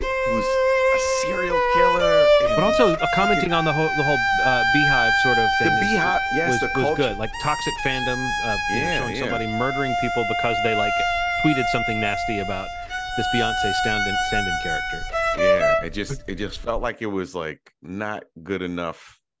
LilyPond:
\new Staff \with { instrumentName = "violin" } { \time 4/4 \tempo 4 = 121 c''2. b'4 | d''4 dis''4 f''4 g''4~ | g''1~ | g''2~ g''8. ais''4 gis''16~ |
gis''2~ gis''8. f''4~ f''16~ | f''1~ | f''2 fis''2~ | fis''2~ fis''8 e''8 d''8 e''8 | }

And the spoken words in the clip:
who's a serial killer, and but also commenting on the whole the whole uh, Beyhive sort of thing. The is- Beyhive- yes, was, the was culture. good. Like toxic fandom, uh, you know, showing yeah. somebody murdering people because they like tweeted something nasty about this Beyonce stand-in stand-in character. yeah, it just it just felt like it was like not good enough